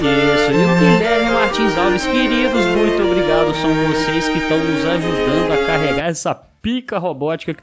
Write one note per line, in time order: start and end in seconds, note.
0.00 0.51 D4
0.00 0.64 A4
0.00 0.50 D5
0.00 0.52 F5
0.51 1.00 F3
0.51 1.01 C5
0.51 1.02 A5
0.66 0.77 G4
0.77 1.02 A4
1.00 1.50 A#3
1.00 1.27 A#4
1.00 1.26 D5
1.00 1.53 F5
1.26 1.49 G#4
1.26 1.51 C5
1.49 1.76 D#4
1.49 1.74 G4
1.49 2.01 A#4
1.55 2.54 G5
1.76 2.00 D4
1.76 1.99 F4
1.99 2.25 C4
1.99 2.49 D#4
1.99 3.00 C5
2.27 2.51 A#3
2.51 3.01 A3
2.51 3.51 F4
2.51 2.75 F5
2.75 3.00 D#5
3.00 3.51 A#3
3.00 4.99 A#4
3.00 3.52 D5
3.51 4.00 D#3
3.51 5.50 D#4
3.51 5.00 G5
4.00 4.50 D#4
4.52 5.01 C#4
4.99 5.51 C4
4.99 5.99 G#4
4.99 5.50 D#5
5.50 6.00 C#4
5.50 6.00 F5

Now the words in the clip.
Isso, e o Guilherme Martins Alves. Queridos, muito obrigado, são vocês que estão nos ajudando a carregar essa pica robótica que